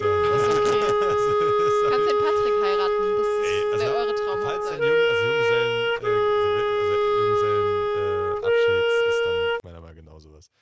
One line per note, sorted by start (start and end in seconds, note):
0.00 4.78 G#4
4.78 5.98 A#4
6.02 8.42 G#4
8.42 9.60 A#4